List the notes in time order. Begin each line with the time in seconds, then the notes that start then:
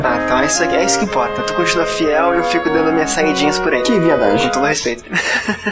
0.00 C4 D#4 G#4 D#5
0.53 C#4 F4 F5
0.78 G4 A#4
1.04 G#3 G#4 C5 D#5
2.10 C#4 C#5 F5
2.36 B3
2.63 A#3 C#4 F#5
2.88 G#3
3.17 F#3 F#4 B4
3.41 A#4
3.69 B3 B4 D#5
4.21 A#3 G#4 F5
4.46 G#3